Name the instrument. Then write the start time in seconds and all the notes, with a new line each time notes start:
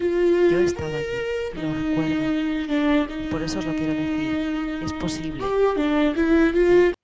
viola
0.00 F4
0.76 A#4
1.56 D#4
2.68 D4
3.08 D#4
5.39 G4
5.76 D4
6.15 E4
6.53 F4